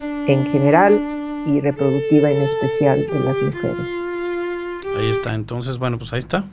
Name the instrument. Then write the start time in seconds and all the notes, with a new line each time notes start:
violin
0.00 D4
1.76 A4
3.08 G4
3.53 F4
4.83 G4